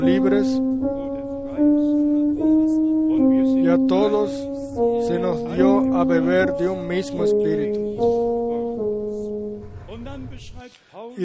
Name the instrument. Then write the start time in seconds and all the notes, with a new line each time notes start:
tuba
0.00 C4
0.81 C#4
1.56 D4
2.39 D#4
3.17 C4
3.97 C#4
4.75 A#3
5.56 C4
6.40 C#4
7.16 G#3
7.97 A#3
8.77 G#3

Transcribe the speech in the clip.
libres, y a todos se nos dio a beber de un mismo espíritu. Y